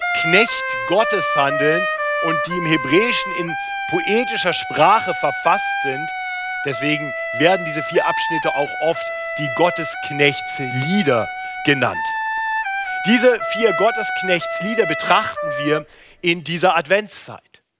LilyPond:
\new Staff \with { instrumentName = "trumpet" } { \time 4/4 \tempo 4 = 121 f''4 c''4 d''4 dis''4 | d''4 c''2 g''4~ | g''4 fis''2 g''4 | fis''4. e''2~ e''8 |
a''4 g''8 fis''8 e''2 | fis''1 | a''4. g''8 fis''4 e''4 | fis''4 e''2 d''4 | }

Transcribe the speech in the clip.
Knecht Gottes handeln und die im Hebräischen in poetischer Sprache verfasst sind. Deswegen werden diese vier Abschnitte auch oft die Gottesknechtslieder genannt. Diese vier Gottesknechtslieder betrachten wir in dieser Adventszeit.